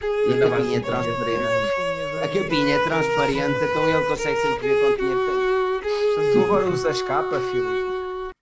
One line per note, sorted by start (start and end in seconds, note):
0.01 0.82 G#4
0.82 2.48 C#5
2.48 2.89 B4
2.89 3.31 A#4
3.33 4.17 B4
4.17 4.59 A#4
4.61 4.98 G#4
4.98 5.81 F#4
5.83 6.66 G#4
6.67 8.32 F#4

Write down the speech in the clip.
E a capinha é assim transparente. A capinha é transparente, então ele consegue sempre ver quanto dinheiro tem. Tu agora usas capa, Filipe?